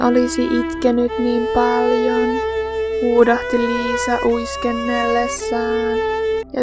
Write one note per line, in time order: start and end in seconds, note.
0.02 1.07 E4
1.07 3.21 A4
3.21 4.29 B4
4.31 5.38 C#5
5.39 6.43 A4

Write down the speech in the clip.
olisi itkenyt niin paljon, huudahti Liisa uiskennellessaan ja